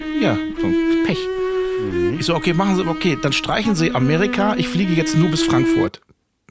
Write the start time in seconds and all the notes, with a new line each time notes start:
0.00 D#4
0.57 E4
1.10 F#4
1.91 F4
2.13 D#4
3.62 C#4
3.75 B3
4.82 D#4
5.35 E4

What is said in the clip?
Ja, Pech. Ich so, okay, machen Sie, okay, dann streichen Sie Amerika, ich fliege jetzt nur bis Frankfurt.